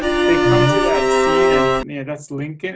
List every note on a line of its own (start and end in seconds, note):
0.00 0.91 D4
0.00 0.68 F4
0.00 0.92 D5
0.00 1.83 A#5
0.68 1.82 G4
0.92 1.83 C4
0.92 1.83 E5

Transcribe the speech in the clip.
They come Mm-hmm. to that scene and yeah, that's Lincoln.